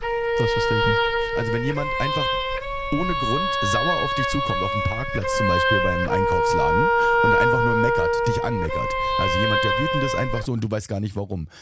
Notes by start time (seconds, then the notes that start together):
0.02 A#4
1.75 C5
2.60 C#5
5.22 C5
6.08 A#4
8.68 C5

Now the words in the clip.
das verstehe ich nicht. Also wenn jemand einfach ohne Grund sauer auf dich zukommt, auf dem Parkplatz zum Beispiel beim Einkaufsladen und einfach nur meckert, dich anmeckert. Also jemand, der wütend ist, einfach so und du weißt gar nicht warum.